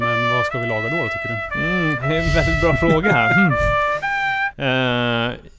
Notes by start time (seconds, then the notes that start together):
0.00 D5
0.50 E5
1.50 D5
2.01 E5
3.02 F5
3.49 D5
4.01 G5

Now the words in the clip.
Men vad ska vi laga då, då tycker du? Mm, det är en väldigt bra fråga. Mm. Eh,